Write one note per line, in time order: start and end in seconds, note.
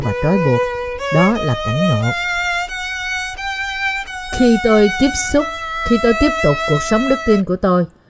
0.02 0.98 B4
0.98 1.31 C#5
1.35 2.02 D#5
2.02 2.68 F5
2.68 3.36 F#5
3.37 4.04 G5
4.06 5.39 F#5
5.39 7.41 E5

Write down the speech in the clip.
và trói buộc. Đó là cảnh ngộ. Khi tôi tiếp xúc, khi tôi tiếp tục cuộc sống đức tin của tôi